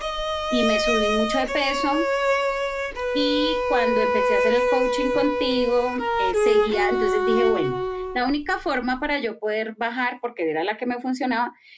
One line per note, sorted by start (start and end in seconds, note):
0.00 1.45 D#5
1.47 2.92 C#5
2.95 5.98 B4
5.98 6.34 A#4
6.34 6.70 G#4
6.73 8.17 F#4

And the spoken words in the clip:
Y me subí mucho de peso. Y cuando empecé a hacer el coaching contigo, eh, seguía, entonces dije, bueno, la única forma para yo poder bajar, porque era la que me funcionaba,